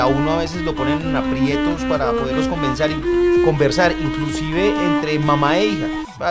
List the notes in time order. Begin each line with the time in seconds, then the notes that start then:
0.00 D4
0.53 D#4
0.75 D4
1.01 C4
1.50 D4
1.76 C4
2.02 A#3
2.27 C4
2.54 D4
2.77 D#4
3.03 F4
3.53 D#4
4.55 D4
5.04 D#4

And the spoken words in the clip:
a uno a veces lo ponen en aprietos para poderlos convencer, conversar, inclusive entre mamá e hija. A